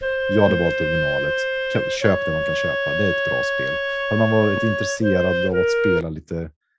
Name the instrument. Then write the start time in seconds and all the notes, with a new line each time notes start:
clarinet
0.01 C5
2.00 C#5
5.01 C5
5.51 A#4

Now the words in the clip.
Jag hade Mm. valt originalet. Köp det man kan köpa. Det är ett bra spel. Hade man varit intresserad av att spela lite